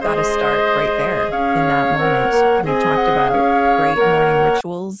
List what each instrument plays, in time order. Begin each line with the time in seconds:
0.00 bassoon G#3, clarinet G#4, oboe C5, flute D#5
1.31 bassoon C#4, oboe C#5, flute F5
1.97 bassoon C4, clarinet A#4, flute F#5
2.30 bassoon A#3
2.63 bassoon C4, clarinet G#4, oboe D#5, flute G#5
2.96 flute F#5
3.27 bassoon C#4, oboe C#5, flute F5
3.95 bassoon A#3, clarinet A#4, flute F#5